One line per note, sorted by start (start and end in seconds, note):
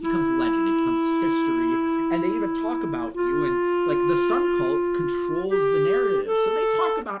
0.00 3.12 E4
3.14 5.48 F4
5.48 6.24 G4
6.24 7.02 A4